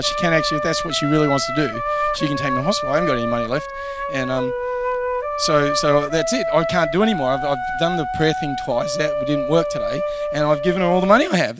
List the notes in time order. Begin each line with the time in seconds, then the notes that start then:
0.01 D5
0.88 E5
1.73 D5
2.18 C#5
2.61 D5
3.49 C#5
4.36 B4
5.21 D5
6.09 E5
6.98 F#5
8.70 D5